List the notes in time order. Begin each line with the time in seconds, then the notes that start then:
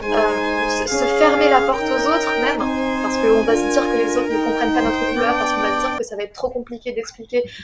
0.00 G#3 D#4 C5 G#5
0.86 C#4 G#4 F5
1.72 D#4 A#4 G5
2.59 C4 C5 G#5
3.44 D4 F4 A#4
4.27 D#4 G5
4.74 C5
5.13 B3 D5
5.20 D4